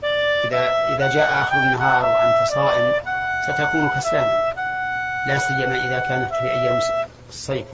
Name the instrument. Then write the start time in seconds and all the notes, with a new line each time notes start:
clarinet
0.02 D5
0.51 E5
0.99 F#5
1.50 G5
1.79 F#5
2.01 E5
2.50 D5
3.04 F#5
4.03 E5
4.55 F#5
6.30 E5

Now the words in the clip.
إذا إذا جاء آخر النهار وأنت صائم ستكون كسلانا لا سيما إذا كانت في أيام الصيف